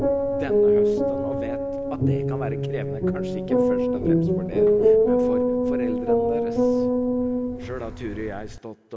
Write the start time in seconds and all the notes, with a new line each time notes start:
0.00 C#4
0.48 G#3
0.96 C#4
2.00 C#3
3.01 F#3
3.49 B3
4.04 E3
4.26 F#3
4.54 G#3
4.81 A3
5.05 B3
6.06 A#3
6.55 B3